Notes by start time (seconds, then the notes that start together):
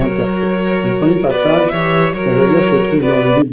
0.00 F#3 F#4 A#4 C#5
1.29 B3 B4 D5
1.68 E3 G4 C#5 E5
2.13 F#3 F#4 A#4 C#5
3.00 B3 B4 D5